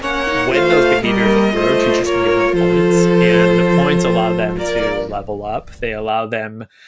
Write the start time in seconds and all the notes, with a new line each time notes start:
0.00 A#3 C#4 C#5 F#5
0.26 D#4
0.47 A3 F4 C5
0.54 F5
1.02 G3 A#3 A#4 D#5
1.52 A3 F4 C5
2.03 A#3 A#4 C#5
2.52 F3 A4 C5
4.56 A#3 A#4 D5